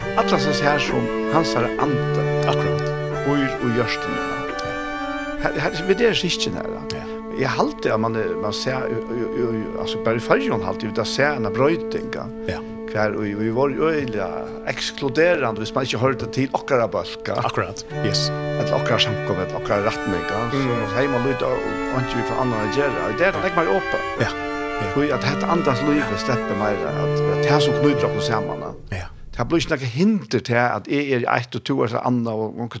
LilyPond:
<<
  \new Staff \with { instrumentName = "violin" } { \time 4/4 \tempo 4 = 67 d''4 cis''4 d''4. e''8 | fis''4 g''4 fis''4 e''4~ | e''1~ | e''1~ |
e''1 | d''2 fis''4 gis''4 | a''2 g''4 f''4 | e''2 d''2 | }
  \new Staff \with { instrumentName = "viola" } { \time 4/4 ais'4 a'2. | d''2 a'2~ | a'1~ | a'1~ |
a'1~ | a'2 d''2 | e''4 d''4. cis''8 d''4~ | d''4 cis''4 a'2 | }
  \new Staff \with { instrumentName = "cello" } { \time 4/4 g'8 f'8 e'4 fis'4. g'8 | a'4 d'2 cis'4~ | cis'1~ | cis'1~ |
cis'1 | fis'2 a'4 b'4 | a'8 g'8 fis'4 g'4 a'4 | ais'4 a'8 g'8 f'2 | }
  \new Staff \with { instrumentName = "double bass" } { \time 4/4 g4 a4 d2 | d'8 cis'8 b8 cis'8 d'4 a4~ | a1~ | a1~ |
a1 | d2 d'4 cis'8 b8 | cis'4 d'4 e'4 d'4 | g4 a4 d2 | }
>>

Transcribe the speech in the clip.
Atlastes här som hans är ante. Akkurat. Bor och görsten. Ja. Här här vid det skitchen där. Jag halte att man man ser alltså bara förjon halte vid att ser en brötinga. Ja. Kvar och vi var öliga exkluderande, hvis man inte hörde till akkurat balka. Akkurat. Yes. Ett lockar samkom ett lockar rättning så hemma lite och inte för andra att göra det är det mer öppet ja. ja tror att hetta andas liv släpper mer att vara tär som knyter oss samman ja. det blir inte hinder till att är är ett och två så andra och kan